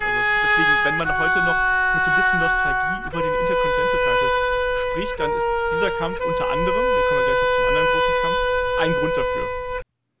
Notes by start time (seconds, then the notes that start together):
0.00 G#4
1.03 F#4
3.12 B4
5.17 A#4
6.19 B4